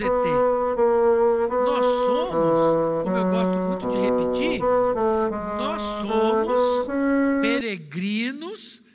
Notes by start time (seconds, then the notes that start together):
0.01 B3
0.76 A#3
1.48 B3
2.30 E3
3.04 F#3
3.80 B2
4.59 B3
4.94 A3
5.30 G#3
6.07 A3
6.45 B3
6.87 C#4